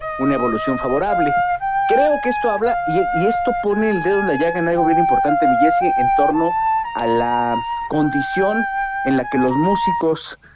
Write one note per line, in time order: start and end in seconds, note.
0.00 1.04 D#5
1.06 1.59 F5
1.59 2.07 G5
2.07 2.60 G#5
2.61 3.66 F5
3.69 4.74 G#5
4.75 5.27 G5
5.27 5.79 F5
5.79 6.32 G5
6.32 6.84 A5
6.84 7.89 A#5
7.91 9.22 G5
9.22 9.48 G#5
9.49 10.01 A#5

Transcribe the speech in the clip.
una evolución favorable. Creo que esto habla y, esto pone el dedo en la llaga en algo bien importante, mi en torno a la condición en la que los músicos